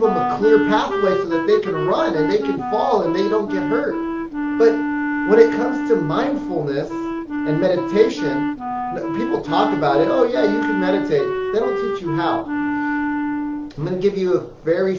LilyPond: \new Staff \with { instrumentName = "clarinet" } { \time 4/4 \tempo 4 = 140 b4 d'4 g'4 e'8 fis'16 g'16 | fis'8 e'8 d'8 cis'8 b4 e'4 | d'4 e'4 d'2~ | d'1 |
e'4 d'4 e'4 d'4 | b4 e'4 d'4 e'4 | d'2 fis'4 g'4 | e'4 d'2. | }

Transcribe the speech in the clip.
them a clear pathway so that they can run and they can fall and they don't get hurt. But when it comes to mindfulness and meditation, people talk about it. Oh, yeah, you can meditate. They don't teach you how. I'm going to give you a very